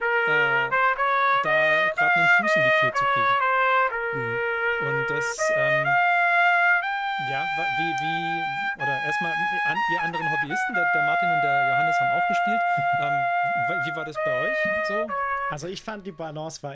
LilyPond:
\new Staff \with { instrumentName = "trumpet" } { \time 4/4 \tempo 4 = 123 ais'4. c''8 cis''4 dis''4 | f''4 dis''4 cis''4 c''4 | ais'2. dis''4 | f''2 g''2~ |
g''2 gis''2 | ais''8 gis''16 ais''16 gis''8 fis''8 f''2~ | f''1~ | f''4 dis''2 cis''4 | }